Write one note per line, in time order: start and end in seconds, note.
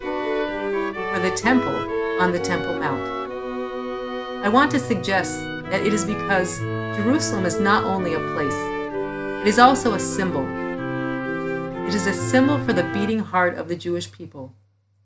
0.00 0.22 B3
0.00 0.71 D4
0.00 0.47 F#4
0.00 0.70 B4
0.22 0.46 A3
0.47 0.95 G3
0.47 0.94 G4
0.71 0.92 E4
0.71 0.92 C#5
0.92 1.40 F#3
0.92 1.39 F#4
0.92 1.41 A4
0.92 1.38 D5
1.40 1.87 G#3
1.40 2.34 E4
1.40 1.88 B4
1.40 1.87 E5
1.87 2.34 A3
1.87 2.36 A4
1.87 2.34 C#5
2.34 3.26 A#3
2.34 3.28 C#4
2.34 5.62 F#4
2.34 2.81 F#5
2.82 3.28 E5
3.26 4.67 B3
3.26 6.58 B3
3.26 5.16 D#5
4.67 5.13 B2
5.13 5.60 D#3
5.13 5.64 F#5
5.62 6.56 E3
5.62 6.09 E4
5.62 6.08 E5
6.08 6.57 G#4
6.08 6.31 D5
6.33 7.50 C#5
6.56 7.50 A2
6.56 8.44 A3
6.56 7.96 E4
7.51 7.96 A3
7.51 7.98 E5
7.96 8.42 D3
7.96 8.43 F#4
7.96 8.92 D5
8.42 8.89 F#3
8.42 9.84 D4
8.42 8.90 A4
8.90 9.61 G3
8.90 10.54 G4
8.90 9.83 B4
9.62 9.81 F3
9.81 10.28 E3
9.81 12.89 C4
9.81 10.06 C5
10.10 10.30 B4
10.30 10.78 F3
10.30 10.76 A4
10.56 10.77 F4
10.77 11.24 C3
10.77 11.24 E4
10.77 11.71 G4
11.24 11.71 E3
11.24 11.71 G4
11.73 12.18 F3
11.73 12.66 F4
11.73 12.17 A4
12.17 12.42 A2
12.17 12.64 C5
12.43 12.65 A#2
12.65 13.11 C3
12.65 13.12 E4
12.65 13.12 G4
12.89 13.12 A#3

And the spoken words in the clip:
for the temple on the Temple Mount? I want to suggest that it is because Jerusalem is not only a place, it is also a symbol. It is a symbol for the beating heart of the Jewish people,